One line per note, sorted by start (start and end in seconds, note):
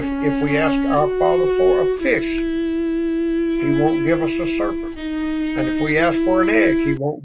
0.00 0.97 C#4
0.97 1.97 F#4
1.99 4.96 E4
4.96 5.96 D#4
5.96 6.96 E4